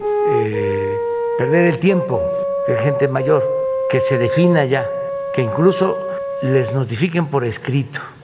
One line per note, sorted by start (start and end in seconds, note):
0.00 0.48 G#4
0.52 1.83 A#4
1.87 2.09 C5
2.09 3.14 C#5
3.16 4.73 C5
4.73 6.83 C#5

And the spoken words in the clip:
eh, perder el tiempo de gente mayor, que se defina ya, que incluso les notifiquen por escrito